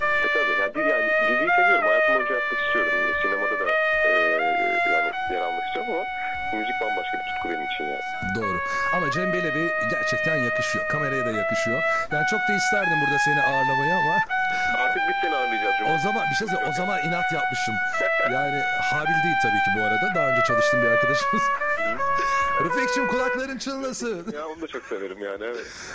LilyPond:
\new Staff \with { instrumentName = "trumpet" } { \time 4/4 \tempo 4 = 82 d''4 dis''4 f''8 dis''8 d''4~ | d''4 dis''4 f''4 fis''4~ | fis''2.~ fis''8 cis''8~ | cis''8 dis''2. e''8~ |
e''8 fis''4 gis''4 a''4 fis''8~ | fis''8 g''2 fis''4.~ | fis''8 e''8 fis''4 g''4 fis''8 e''8 | d''4 cis''8 d''16 e''16 cis''4 b'4 | }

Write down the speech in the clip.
E tabii yani, yani diziyi seviyorum. Hayatım boyunca yapmak istiyorum. Sinemada da e, yani yer almak istiyorum ama müzik bambaşka bir tutku benim için yani. Doğru. Ama Cem Belevi gerçekten yakışıyor. Kameraya da yakışıyor. Yani çok da isterdim burada seni ağırlamayı ama Artık biz seni ağırlayacağız. Cuma. o zaman bir şey söyleyeyim. O zaman inat yapmışım. Yani Habil değil tabii ki bu arada. Daha önce çalıştığım bir arkadaşımız. Refikçim kulakların çınlasın. Ya onu da çok severim yani evet.